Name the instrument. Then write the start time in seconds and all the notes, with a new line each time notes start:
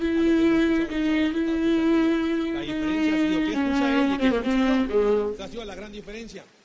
viola
0.00 E4
0.89 D#4
1.33 E4
2.66 D#4
3.53 C#4
4.20 C4
4.31 A#3
4.43 C4
4.89 G#3